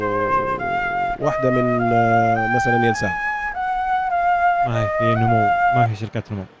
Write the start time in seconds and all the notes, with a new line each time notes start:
0.00 C5
0.58 F5
1.20 D#5
1.79 F5
2.35 G5
2.93 G#5
3.53 F#5
4.10 F5
4.72 D#5
5.15 F#5
5.28 F5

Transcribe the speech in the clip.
وواحدة من آه مثلا ينساب ما هي في نمو ما هي شركات نمو.